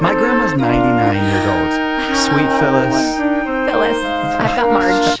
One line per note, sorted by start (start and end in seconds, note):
0.00 0.58 C4
0.00 0.57 D#4
0.00 0.58 A4
0.00 0.57 C5
0.57 1.16 D4
0.57 1.14 F4
0.57 3.44 A#4
0.57 1.12 F5
1.12 2.30 D#4
1.12 4.60 D#4
1.12 3.98 G5
2.32 2.87 D#3
2.87 3.16 D#4
3.17 3.45 D4
3.44 3.72 C4
3.44 4.57 C5
3.72 4.01 A#3
4.02 4.57 G#3
4.02 5.16 F5
4.57 5.15 A#3
4.57 5.16 D4
4.57 4.86 A#4
4.87 5.16 F4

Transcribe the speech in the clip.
My grandma's 99 years old. Wow. Sweet Phyllis. Phyllis, I've got Marge.